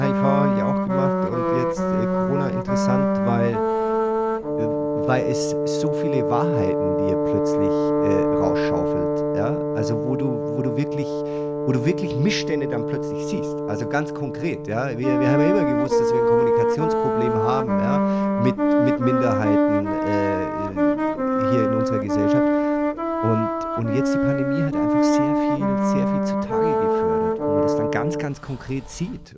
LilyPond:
\new Staff \with { instrumentName = "bassoon" } { \time 4/4 \tempo 4 = 68 g4 fis8 e8 fis4 g4 | a4 d2.~ | d1~ | d1~ |
d4 d'4 ais4 a4 | g4 d'8 c'8 d'8 dis'4 d'16 dis'16 | c'4 d'4 e'4 cis'4 | d'4 g4 a4 d4 | }